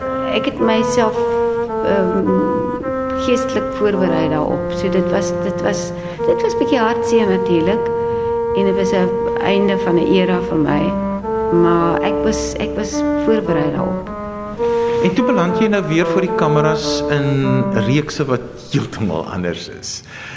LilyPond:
\new Staff \with { instrumentName = "bassoon" } { \time 4/4 \tempo 4 = 107 c'4 b4 ais4 a4 | b4 c'2 c4 | f2. ais4~ | ais1~ |
ais2. g4 | a4 d2 d'4 | e8 fis8 gis4 ais4 b8 a8 | gis8 e8 a4 d4 g4 | }